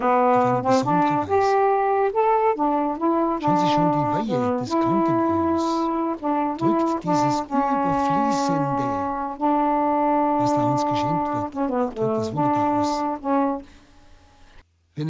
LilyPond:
\new Staff \with { instrumentName = "saxophone" } { \time 4/4 \tempo 4 = 141 b4. c'8 d'4 g'4~ | g'4 a'4 d'4 e'4 | d'2 b4 e'4~ | e'2~ e'8 d'4 e'8~ |
e'8 d'4 cis'2~ cis'8~ | cis'2 d'2~ | d'2. cis'8 b8 | a4 d'2 cis'4 | }